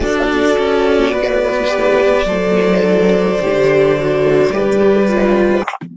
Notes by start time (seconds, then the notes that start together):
0.00 D4 F#4 A4 D5
0.58 C#4
1.11 B3 B4
1.68 G4
2.24 F#3 A4 C5
3.41 D3 G4
3.99 F#4
4.50 G3 G4 B4
5.08 F4